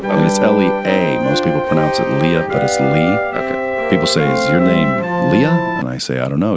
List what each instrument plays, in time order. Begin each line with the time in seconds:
0.00 double bass G3, saxophone D4, horn B4, trumpet G5
0.83 double bass C4, saxophone D#4, horn C5
1.22 double bass D4, saxophone F4
1.66 double bass D#4, saxophone G4
2.49 double bass B3, horn D5, trumpet F5
3.32 double bass C4, horn C5, trumpet E5
3.77 double bass A#3
4.16 double bass A3, saxophone C4, trumpet F5
4.59 double bass G3, trumpet E5
4.99 double bass F3, saxophone F4, trumpet A5
5.43 saxophone E4